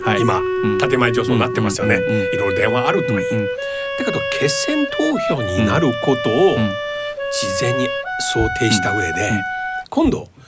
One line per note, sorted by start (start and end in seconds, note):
0.00 1.78 F#4
1.78 3.57 B4
3.57 4.90 C#5
4.90 5.12 D5
5.13 5.35 E5
5.36 7.16 D5
7.16 8.04 C#5
8.04 9.83 F#5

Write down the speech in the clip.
はい。今、うん。建前上そうなってますよね、いろいろ電話あるとはいえ、うん。うん。だけど決選投票になることをん。事前に想定した上で、今度